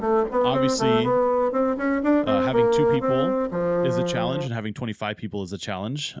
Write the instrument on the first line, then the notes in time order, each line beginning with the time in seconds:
bassoon
0.00 A3
0.31 B3
0.52 C4
0.78 A3
1.03 B3
1.52 C4
1.77 C#4
2.02 D4
2.25 C4
2.52 A#3
3.00 C4
3.50 F3